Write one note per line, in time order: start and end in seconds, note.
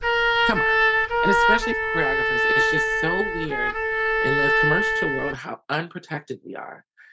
0.02 0.54 A#4
0.54 1.08 A4
1.09 1.60 A#4
1.60 3.48 A4
3.50 3.73 G#4
3.73 5.34 A4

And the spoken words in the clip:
come on. And especially for choreographers, it's just so weird in the commercial world how unprotected we are.